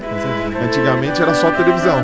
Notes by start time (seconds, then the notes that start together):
0.00 G#3 E4 B4 E5
0.52 A3 A4 C5
1.03 B3 D4 G4 D5
1.54 C4 E5
1.79 D4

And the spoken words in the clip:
Com certeza. Antigamente era só televisão.